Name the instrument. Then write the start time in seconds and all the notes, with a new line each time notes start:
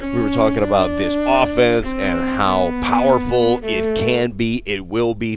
viola
0.00 C#4
0.61 D4
1.83 C4
2.44 B3
3.62 A3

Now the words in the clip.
We were talking about this offense and how powerful it can be, it will be